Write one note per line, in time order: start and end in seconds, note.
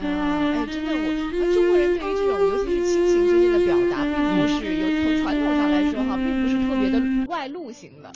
0.01 0.67 D4
0.67 1.32 D#4
1.32 1.98 F4
2.01 2.66 G4
2.66 3.95 F4
3.95 4.61 D4
4.62 5.27 D#4
5.27 5.93 D4
5.94 7.26 C4